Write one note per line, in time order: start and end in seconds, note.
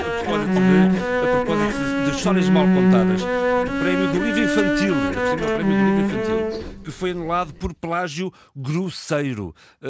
0.00 0.24 A#3
0.25 0.46 G#3
0.46 0.94 F#3
0.99 1.46 B3
1.46 1.70 G#3
1.71 2.20 C#4
2.23 3.19 F#3
3.19 3.67 B3
3.67 4.15 C#4
4.17 4.89 D4
4.89 5.13 C#4
5.14 5.38 B3
5.39 5.61 A3
5.61 6.09 G3
6.11 6.59 A3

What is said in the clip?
A propósito, de, a propósito de, de, histórias mal contadas. O prémio do livro infantil, ainda por cima é o prémio do livro infantil, que foi anulado por plágio grosseiro.